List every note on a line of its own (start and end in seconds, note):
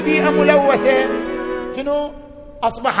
0.00 0.60 F#3
0.00 0.32 C#4
0.00 0.62 F#4
0.00 0.61 A4
0.32 0.47 B3
0.48 0.63 A3
0.61 0.92 G#3
0.61 1.84 B3
0.61 1.82 E4
0.61 1.21 G#4
0.92 1.22 A3
1.22 1.82 B3
1.22 1.84 F#4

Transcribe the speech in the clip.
بيئة ملوثة شنو؟ أصبح